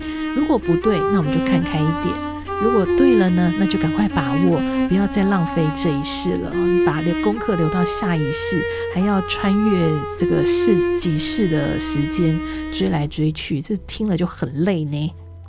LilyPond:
\new Staff \with { instrumentName = "viola" } { \time 4/4 \tempo 4 = 147 dis'4. f'8 g'4 c'4 | d'2 g'4 f'4 | dis'2 cis'4 c'4 | cis'1 |
f'4 dis'4 gis'2 | ais'2 gis'2~ | gis'4 f'2 dis'4~ | dis'1 | }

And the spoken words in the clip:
如果不对，那我们就看开一点。如果对了呢，那就赶快把握，不要再浪费这一世了，把留功课留到下一世，还要穿越这个世几世的时间追来追去，这听了就很累呢。